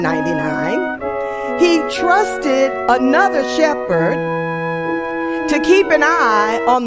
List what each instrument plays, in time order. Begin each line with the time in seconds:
0.00 tuba C4, saxophone D#4, horn D#5, trumpet G#5
0.48 trumpet F#5
0.97 tuba C#4, saxophone G#4, horn C#5, trumpet E5
1.46 tuba B3
1.93 tuba A#3, saxophone F#4, trumpet F#5
2.43 trumpet E5
2.92 tuba B3, horn B4, trumpet D#5
3.87 tuba E3, saxophone E4, trumpet G#5
4.87 tuba E4
5.36 tuba D#4
5.80 tuba C#4, horn A#4, trumpet F#5
6.30 trumpet E5